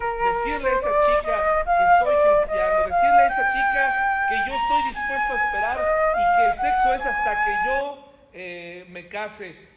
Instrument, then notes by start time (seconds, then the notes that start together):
flute
0.00 A#4
0.62 C5
0.81 D5
1.23 D#5
1.65 F5
2.05 D5
2.47 D#5
2.89 F5
3.29 G5
4.50 A#5
4.94 G#5
5.75 D#5
6.13 F5
6.56 F#5
6.99 G#5